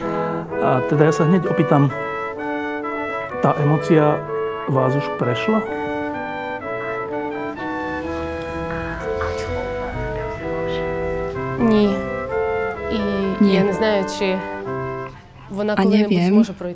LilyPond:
<<
  \new Staff \with { instrumentName = "trumpet" } { \time 4/4 \tempo 4 = 127 e'4 b'4 cis''4 d''4 | e''4 fis''4 e''4 d''4~ | d''4 cis''4 d''4 e''4 | fis''4 g''4 e''4 fis''8 g''8 |
a''4 gis''2 fis''4~ | fis''4. e''2~ e''8 | c''8 d''8 e''4 f''4 e''8 d''8 | c''2 b'4 c''4 | }
  \new Staff \with { instrumentName = "horn" } { \time 4/4 b4 e'4. a'8 b'4 | a'2. b'4~ | b'4 a'4. gis'8 a'4~ | a'4 b'4 a'2 |
b'2. c''4 | b'4 a'4 g'2~ | g'4 c''2 b'4 | a'2 g'2 | }
  \new Staff \with { instrumentName = "trombone" } { \time 4/4 gis4 b4 fis'2 | e'4 d'4 e'16 d'16 e'8 fis'4 | e'2 d'4 e'4 | d'2 e'4 d'8 e'8 |
fis'4 e'2.~ | e'4 dis'4 b2 | e'8 f'8 g'4 a'4 e'4~ | e'4 d'2 e'4 | }
  \new Staff \with { instrumentName = "tuba" } { \time 4/4 e4 gis4 a4 b4 | cis'4 d'4. cis'8 b8 a8 | gis4 a4 b4 cis'4 | d'4 b4 cis'4 d'4 |
dis'4 e'4 e4 a4 | b4 b,4 e2 | c4 c'8 b8 a4 gis4 | a8 g8 fis4 g4 c4 | }
>>